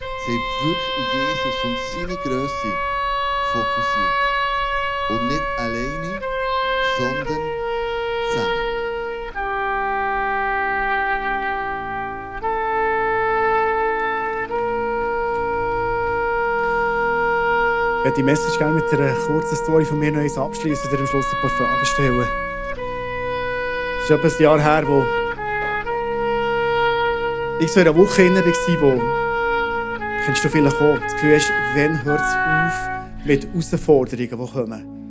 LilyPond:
\new Staff \with { instrumentName = "oboe" } { \time 4/4 \tempo 4 = 58 c''2 cis''2~ | cis''2 c''4 ais'4~ | ais'4 g'2. | a'2 ais'2~ |
ais'1 | cis''2 b'2 | ais'8 gis'8 ais'2 b'4 | ais'4 gis'8 ais'8 gis'4 fis'4 | }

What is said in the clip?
sie wirklich Jesus und seine Größe fokussiert. Und nicht alleine, sondern zusammen. Ich werde die Message gerne mit einer kurzen Story von mir noch abschließen und dir am Schluss ein paar Fragen stellen. Es ist etwa ein Jahr her, wo ich so in einer Woche inne war, wo, kennst du vielleicht auch, das Gefühl hast, wann hört es auf mit Herausforderungen, die kommen.